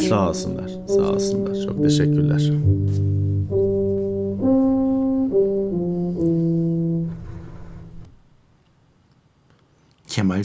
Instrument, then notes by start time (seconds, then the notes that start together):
tuba
0.00 F#3
0.87 G3
1.75 D3
2.62 G2
3.50 G3
4.41 C4
5.31 G3
5.71 F3
6.17 E3